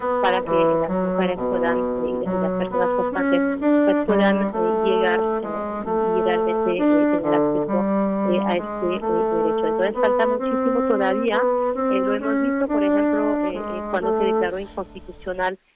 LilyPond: \new Staff \with { instrumentName = "bassoon" } { \time 4/4 \tempo 4 = 133 b4 e4 fis4 b,4~ | b,4 fis4 b4 cis'4 | d'4 g4 a2 | gis4 a2 d'4 |
d4 g2 gis4 | a2 b4 c'4~ | c'4 b4 c'4 cis'4 | d'2 gis4 a4 | }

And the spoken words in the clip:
para que eh, las mujeres puedan eh, y las personas gestantes pues puedan llegar y, realmente tener acceso a este derecho. Entonces falta muchísimo todavía. Lo hemos visto, por ejemplo, cuando se declaró inconstitucional